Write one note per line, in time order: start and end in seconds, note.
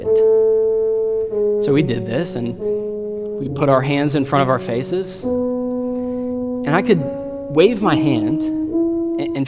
0.03 1.29 A3
1.29 1.72 G#3
1.75 2.57 F#3
2.57 3.44 G#3
3.47 4.34 C#3
4.34 5.21 F#3
5.23 6.96 B3
6.96 7.80 C#4
7.80 8.67 D#4
8.71 9.36 E4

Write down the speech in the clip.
it. So we did this, and we put our hands in front of our faces. And I could wave my hand, and